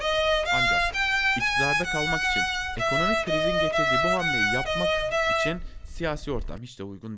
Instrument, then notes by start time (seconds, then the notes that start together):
violin
0.00 D#5
0.45 F5
0.93 G5
1.39 G#5
1.83 F#5
2.79 E5
3.26 D#5
3.72 E5
4.19 F#5
4.65 D#5
5.11 E5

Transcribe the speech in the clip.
Ancak iktidarda kalmak için ekonomik krizin getirdiği bu hamleyi yapmak için siyasi ortam hiç de uygun